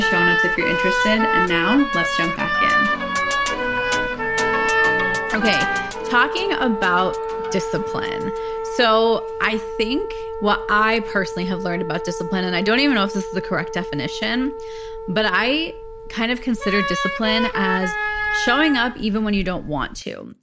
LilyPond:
\new Staff \with { instrumentName = "oboe" } { \time 4/4 \tempo 4 = 101 a'4 b'4 a'8 b'8 cis''4 | d''4 cis''4 b'4 a'4~ | a'4 g'4 a'2~ | a'1~ |
a'1~ | a'1~ | a'1 | cis''4 b'8 a'8 gis'2 | }